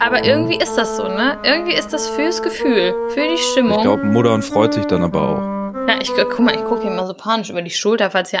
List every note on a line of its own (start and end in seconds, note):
0.00 0.62 A2
0.65 1.26 A3
1.26 1.90 G#3
1.90 2.54 A3
2.58 3.17 A#3
3.17 3.80 B3
3.84 4.48 C#4
4.48 5.11 D4
5.11 5.72 G3
5.72 6.04 C4
6.05 6.37 B3
6.39 7.02 A3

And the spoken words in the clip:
Aber irgendwie ist das so, ne? Irgendwie ist das fürs Gefühl, für die Stimmung. Ich glaube, Mutter und freut sich dann aber auch. Ja, ich guck mal, ich gucke hier mal so panisch über die Schulter, falls hier